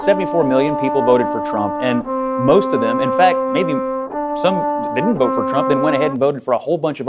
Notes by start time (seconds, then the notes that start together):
0.00 D4
2.03 C4
4.11 D4
5.16 C4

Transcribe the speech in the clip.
74 million people voted for Trump, and most of them, in fact, maybe some didn't vote for Trump, then went ahead and voted for a whole bunch of